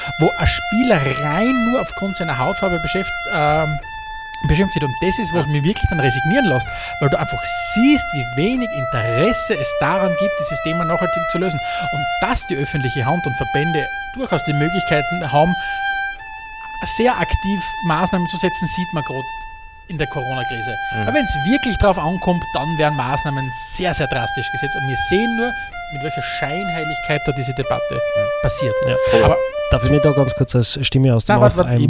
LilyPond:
\new Staff \with { instrumentName = "violin" } { \time 4/4 \tempo 4 = 63 f''4 e''4 f''2 | a''2 g''4 f''4~ | f''4 e''4 d''4 e''4 | f''4 g''2 f''4 |
g''4 a''2.~ | a''4 g''2 a''4~ | a''4 g''2 f''4~ | f''4 d''4 c''4 d''4 | }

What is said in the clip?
wo ein Spieler rein nur aufgrund seiner Hautfarbe beschäftigt, äh, beschimpft wird. Und das ist, was ja. mich wirklich dann resignieren lässt, weil du einfach siehst, wie wenig Interesse es daran gibt, dieses Thema nachhaltig zu lösen. Und dass die öffentliche Hand und Verbände durchaus die Möglichkeiten haben, sehr aktiv Maßnahmen zu setzen, sieht man gerade in der Corona-Krise. Mhm. Aber wenn es wirklich darauf ankommt, dann werden Maßnahmen sehr, sehr drastisch gesetzt. wir sehen nur, mit welcher Scheinheiligkeit da diese Debatte mhm. passiert. Ja. Aber Darf ich mir da ganz kurz als Stimme aus dem Nein, warte, warte, Ich